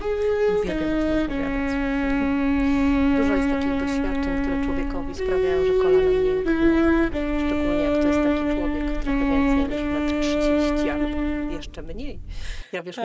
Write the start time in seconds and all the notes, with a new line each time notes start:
0.00 G#4
0.67 D#4
1.28 C#4
5.18 F#4
6.45 E4
7.12 D4
9.04 C#4
9.69 D4